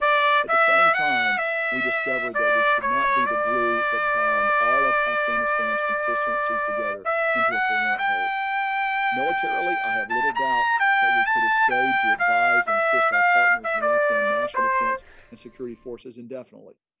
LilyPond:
\new Staff \with { instrumentName = "trumpet" } { \time 4/4 \tempo 4 = 128 d''4 e''4 fis''4 e''4~ | e''4 d''4 cis''4 d''4~ | d''1~ | d''2. e''4 |
fis''4 g''2.~ | g''4. a''8 ais''4 g''4 | a''4 g''4 f''4 e''4 | f''4 e''8 d''4. c''4 | }